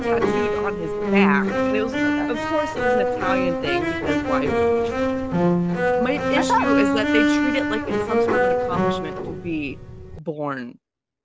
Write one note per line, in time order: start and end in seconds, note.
0.00 0.21 A#3
0.23 1.05 G#3
1.05 1.48 G3
1.50 1.92 C4
1.92 2.34 D4
2.34 2.76 D#4
2.78 3.20 B3
3.22 3.64 C4
3.65 3.81 F4
3.81 4.02 E4
4.06 4.24 D4
4.24 4.45 C4
4.48 4.90 A#3
4.90 5.32 C4
5.32 5.74 F3
5.74 6.17 B3
6.18 6.61 C4
6.62 7.02 C#4
7.02 7.87 D4
7.89 8.07 G#3
8.07 8.28 A#3
8.31 8.73 B3
8.75 9.18 F#3